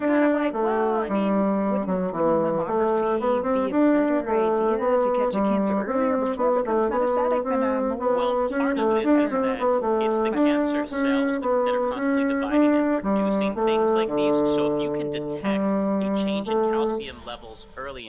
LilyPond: \new Staff \with { instrumentName = "bassoon" } { \time 4/4 \tempo 4 = 113 d'4 a4 g4. fis8 | e4 a4 b8 c'8 d'4 | a4 b4 g4 c'4 | b8 a8 b4 c'4 b4 |
cis'8 a8 d'8 c'8 b8 a4 d'8~ | d'8 cis'4 b4 cis'4 d'8~ | d'8 g4 a4 d4.~ | d4 g2 a4 | }